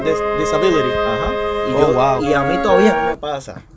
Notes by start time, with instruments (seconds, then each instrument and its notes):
0.00 bassoon G#3, clarinet G#4, oboe C5, flute D#5
2.20 bassoon C#4, oboe C#5, flute F5
2.66 bassoon A#3, clarinet A#4, flute G5